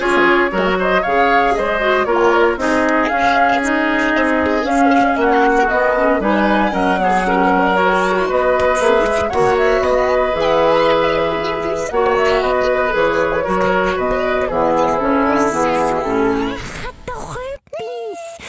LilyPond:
<<
  \new Staff \with { instrumentName = "flute" } { \time 4/4 \tempo 4 = 116 cis''4. dis''8 f''4 dis''4 | cis''4 dis''4 f''4 dis''4~ | dis''4 f''4 fis''4 dis''4 | gis''4 fis''2 cis''4 |
dis''4 e''4 fis''8 e''8 dis''4 | e''2. fis''8 e''8 | dis''4 cis''2 dis''4 | gis'4 a'4 gis'4 a'4 | }
  \new Staff \with { instrumentName = "oboe" } { \time 4/4 gis'4 ais'8 c''8 cis''4 c''4 | ais'4 gis'2.~ | gis'2 fis'2 | b'4 ais'8 gis'8 ais'2 |
b'2 cis''4 b'4~ | b'2. cis''4 | b'2 ais'4 b'4 | e'1 | }
  \new Staff \with { instrumentName = "clarinet" } { \time 4/4 f'4 fis'4 gis'4. fis'8 | f'4 dis'4 cis'4 dis'4~ | dis'4 cis'2 b8 cis'8 | dis'4 cis'8 b8 cis'4 fis'4~ |
fis'4 gis'4 fis'2 | gis'2. fis'4~ | fis'4 gis'4 fis'2 | b4 cis'4 b4 cis'4 | }
  \new Staff \with { instrumentName = "bassoon" } { \time 4/4 cis'4 fis4 cis4 gis4 | ais4 c'4 cis'2 | c'4 cis'4 ais4 b4 | g4 fis2. |
b4 ais8 gis8 ais4 b4 | e2. ais4 | b4 e4 fis4 b,4 | e4 cis8 d8 e4 a,4 | }
>>